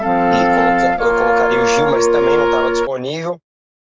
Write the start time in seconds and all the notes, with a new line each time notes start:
0.00 F3 C4 A4 F5
0.96 A#3 F4 C#5
1.91 F4 A#4